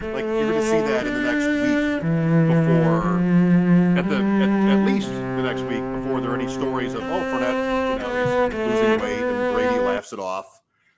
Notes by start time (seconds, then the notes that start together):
0.00 A3
1.00 D4
2.01 E3
3.03 F3
4.02 G3
5.00 C3
7.00 C4
8.01 B3
8.51 A3
9.00 B3